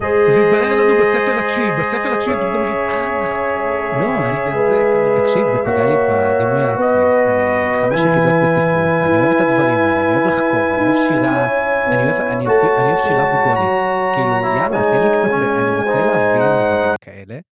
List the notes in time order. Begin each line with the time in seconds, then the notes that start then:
0.00 G#3 G#4 C5 D#5
2.26 C#4 C#5 E5
4.51 G#3 B4
5.64 A#3 F#4 C#5
6.76 B3 B4 D#5
7.90 E3 E4 G#5
9.04 E4
10.76 D#4
11.29 C#4 C#5
11.86 B3
12.45 A3 F#4 A5
13.03 G#3
13.55 F#3 A#5
14.42 E4
14.71 G#3 D#4 G#5
15.29 C#4
15.84 D#4 C5
16.39 F#5